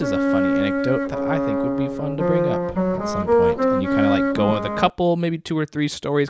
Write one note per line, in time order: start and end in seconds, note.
0.00 1.09 C#4
1.10 2.17 C#3
2.17 2.72 F3
2.75 2.98 F#3
2.98 3.25 G#3
3.26 3.53 A#3
3.57 3.82 C4
3.82 4.34 C#4
4.34 4.89 G#3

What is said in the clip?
is a funny anecdote that I think would be fun to bring up at some point. and you kind of like go in with a couple, maybe two or three stories